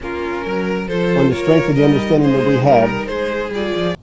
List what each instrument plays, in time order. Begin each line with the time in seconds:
0.00 cello A#3, viola C#4, violin F4 A#4
0.44 cello F#3, violin A#4
0.87 cello F3, viola F4, violin A4 C5
1.30 cello A#3, violin A#4 C#5
1.75 cello G3, viola D#4, violin D#5
2.20 cello G#3, violin G#4 C5
2.63 cello G3, violin A#4
3.06 cello G#3, violin G#4 C5
3.49 cello G3, viola F4, violin D5
3.75 cello F3